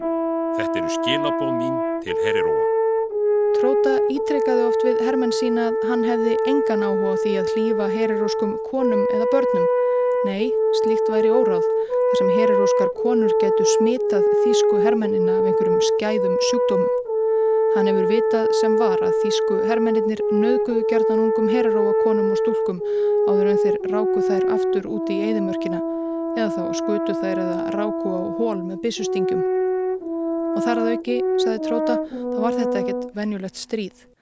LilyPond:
\new Staff \with { instrumentName = "horn" } { \time 4/4 \tempo 4 = 58 e'2 a'4 gis'4 | a'1~ | a'8 b'4. a'4. b'8~ | b'8 a'4 gis'4 a'4 b'8~ |
b'8 a'2. gis'8 | a'2 gis'4 fis'4 | e'1 | fis'4 e'4 fis'8 dis'8 b4 | }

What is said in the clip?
Þetta eru skilabóð mín til Heriróa. Tróta ítrekkaði oft við Hermann sína að hann hefði engan áhuga því að hlýfa heriróskum konum eða börnum. Nei, slíkt væri óráð þar sem heriróskar konur getur smitað þýsku hermennina af einhverjum skæðum sjúkdómum. Hann hefur vitað sem var að þýsku hermenninir nöðguðu gerðan ungum heriróa konum og stúlkum áður en þeir ráku þær aftur úti í eðimörkina eða þá skutu þær eða ráku á hól með byssustingum. Og þar að auki, saði Tróta, þá var þetta ekkit venjulegt stríð.